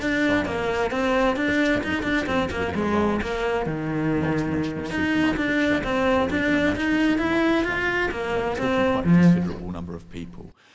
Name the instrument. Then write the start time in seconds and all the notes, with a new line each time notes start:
cello
0.00 D4
0.45 A#3
0.91 C4
1.36 D4
1.83 D#4
2.02 D4
2.26 C4
2.50 A#3
2.74 G#3
3.21 A#3
3.66 D#3
4.90 D#4
5.36 D4
5.83 C4
6.30 D4
6.76 D#4
7.18 E4
7.64 F4
8.11 A#3
8.57 C4
9.04 F3